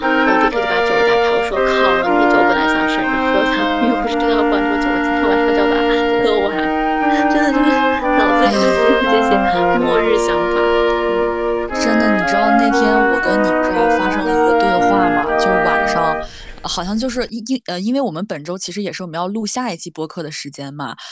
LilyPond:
<<
  \new Staff \with { instrumentName = "flute" } { \time 4/4 \tempo 4 = 118 g''4 f''2 dis''4 | f''4 g''2 f''4~ | f''1~ | f''8. g''2 gis''4 g''16~ |
g''16 f''8 dis''4 f''4. dis''8 d''16~ | d''2. dis''4 | f''4 fis''4 dis''4 f''8 fis''16 gis''16 | fis''8 f''4. dis''2 | }
  \new Staff \with { instrumentName = "oboe" } { \time 4/4 ais'8 a'8 d''2 c''4 | ais'2 c''2 | ais'1~ | ais'2~ ais'8. c''4 d''16~ |
d''8. c''2 ais'8 a'8 ais'16~ | ais'2. gis'4~ | gis'4 fis'2 b'4 | ais'4. gis'8 g'2 | }
  \new Staff \with { instrumentName = "clarinet" } { \time 4/4 dis'4 ais'2 g'4 | f'4 dis'2. | d'1~ | d'8. dis'2. d'16~ |
d'8. g'4 c'4 f'4~ f'16~ | f'2. dis'4 | cis'2 dis'2~ | dis'4 d'4 ais2 | }
  \new Staff \with { instrumentName = "bassoon" } { \time 4/4 c'4 ais2 c'4 | d'4 dis'4 c'4 gis4 | ais1~ | ais8. dis'4 d'4 c'4 b16~ |
b8. c'8 ais8 a8 g8 f4 ais16~ | ais2. c'4 | cis'4 ais4 b4 ais8 gis8 | ais4 ais,4 dis2 | }
>>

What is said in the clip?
我立刻就把酒打开。我说靠，我那些酒本来想省着喝的，因为不知道要关多久，我今天晚上就要把它喝完。真的就是脑子里就只有这些末日想法。嗯。真的，你知道那天我跟你不是还发生了一个对话吗？就是晚上，好像就是因因呃，因为我们本周其实也是我们要录下一期播客的时间嘛。